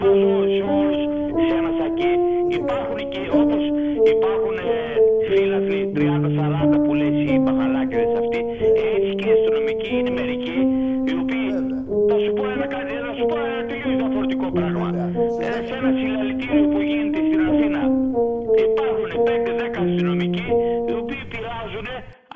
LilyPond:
\new Staff \with { instrumentName = "tuba" } { \time 4/4 \tempo 4 = 91 g4 d'4 e'4 f'4 | cis'4 d'4 a4 ais8 a8 | g4 d4 d'4 c'4 | ais4 a8 g8 a4 b4 |
c'2 gis4 cis'4 | ais4 c'4 f4 ais4 | c'4 d'4 dis'8 d'8 c'8 ais8 | a4 ais4 f4 ais4 | }